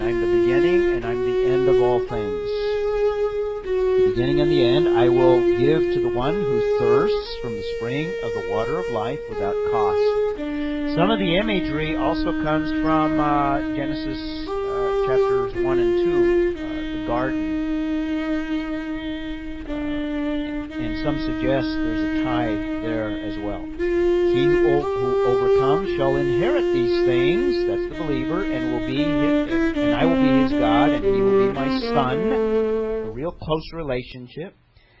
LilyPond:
\new Staff \with { instrumentName = "viola" } { \time 4/4 \tempo 4 = 58 f'4 fis'4 gis'4. fis'8 | f'2 gis'4 ais'4~ | ais'4 gis'4 d'4 dis'4~ | dis'2 g'4 f'4 |
dis'2. d'4 | dis'2. f'4 | g'4 f'2 dis'4 | d'8 e'16 d'16 c'8 d'8 g8 c'16 ais16 a4 | }